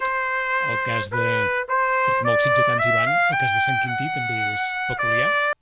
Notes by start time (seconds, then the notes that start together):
0.00 C5
1.11 B4
1.68 C5
2.24 D5
2.78 E5
3.06 F5
3.32 G5
3.87 F#5
4.98 D5